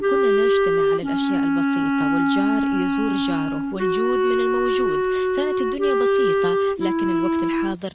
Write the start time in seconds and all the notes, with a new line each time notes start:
0.00 G4
1.01 C#4
3.76 F#4
5.77 G4
6.76 E4